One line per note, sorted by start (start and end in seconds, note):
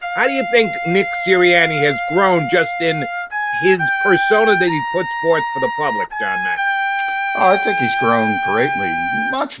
0.01 3.29 F5
3.29 3.76 G#5
3.78 4.66 G5
4.66 6.07 A#5
6.10 6.57 G#5
6.57 9.37 G5